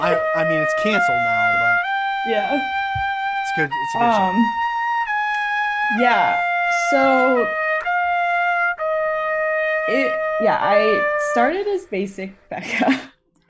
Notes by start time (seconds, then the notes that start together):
0.00 D#5
0.92 F5
1.83 G5
3.70 A#5
5.06 G#5
5.97 F5
7.35 D#5
7.84 F5
8.78 D#5
10.61 D5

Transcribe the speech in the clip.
I I mean, it's canceled now, but yeah, it's good. It's a good um, show. Yeah. So it yeah, I started as basic Becca.